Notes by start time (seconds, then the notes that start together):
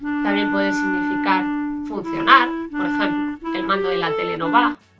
0.00 D4
2.01 E4
2.69 D4
3.41 E4
3.71 G4
4.04 A4
4.41 D4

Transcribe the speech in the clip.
también puede significar funcionar, por ejemplo, el mando de la tele no va,